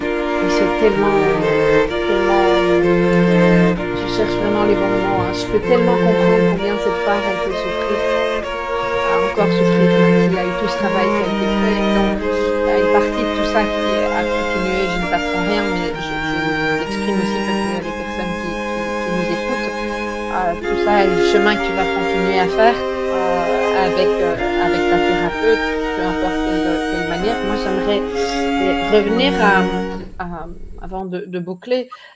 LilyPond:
<<
  \new Staff \with { instrumentName = "violin" } { \time 4/4 \tempo 4 = 64 ais'4. c''8 d''4 c''4 | ais'2 c''4 d''4 | dis''4 cis''4 c''4 cis''4 | dis''4 c''4 dis''4 f''4~ |
f''4 g''4 ais''4 gis''4~ | gis''2 f''2 | dis''2 f''4 g''8 fis''8~ | fis''2 f''4 fis''4 | }
  \new Staff \with { instrumentName = "violin" } { \time 4/4 f'4 g'8 a'8 ais'4 a'4 | f'2 a'4 ais'4 | c''4 ais'4 a'4 ais'4~ | ais'4 gis'4 c''2 |
ais'2. c''4~ | c''2 gis'4 ais'4 | c''2 ais'2~ | ais'4 gis'2 ais'4 | }
  \new Staff \with { instrumentName = "viola" } { \time 4/4 d'4 dis'4 f'4. dis'8 | d'2 f'2~ | f'1 | dis'1 |
d'4 dis'2.~ | dis'2 f'4 g'4~ | g'4 gis'4 f'4 dis'4~ | dis'2 cis'2 | }
  \new Staff \with { instrumentName = "cello" } { \time 4/4 ais4 dis4 ais4 f4 | ais,2 f4 ais4 | a4 ais4 f4 ais8 gis8 | g4 gis2. |
ais4 dis4 g4 gis4~ | gis2 cis'2 | c'2 d'4 dis'4~ | dis'4 c'4 cis'4 fis4 | }
>>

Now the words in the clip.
et c'est tellement, tellement. Je cherche vraiment les bons mots. Hein. Je peux tellement comprendre combien cette part, elle peut souffrir à encore souffrir, même s'il y a eu tout ce travail qui a été fait. Donc, il y a une partie de tout ça qui a continué. Je ne t'apprends rien, mais je, l'exprime aussi parce qu'il y a des personnes qui, qui, nous écoutent. Euh, tout ça est le chemin que tu vas continuer à faire euh, avec, euh, avec ta thérapeute, peu importe quelle, quelle manière. Moi, j'aimerais revenir à, avant de, boucler,